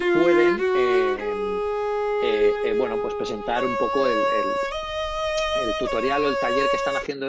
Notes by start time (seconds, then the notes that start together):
0.00 F4
0.58 F#4
1.19 G#4
3.55 C#5
4.71 D#5
5.87 C#5